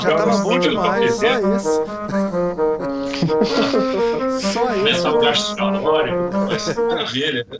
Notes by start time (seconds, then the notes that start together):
0.00 G#3
0.22 G3
0.46 F3
0.73 G#3
0.94 A#3
1.16 G#3
1.41 G3
1.63 D#3
1.86 G#3
2.10 G3
2.30 F3
2.56 D#3
2.78 C#3
3.27 D#3
3.49 C#4
3.72 C4
3.96 A#3
4.17 C4
4.42 G3
4.54 A#3
4.68 G#3
4.90 F3
5.11 A#3
5.33 G#3
5.58 G3
5.83 D#3
6.08 F3
6.31 G3
6.49 G#3
6.75 A#3